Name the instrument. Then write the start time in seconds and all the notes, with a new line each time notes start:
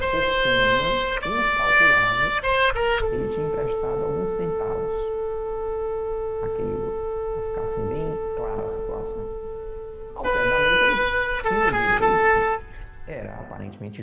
oboe
0.00 C5
1.21 D5
2.42 C5
2.75 A#4
3.01 A4
10.23 B4
11.44 A4
11.72 G#4
12.00 A4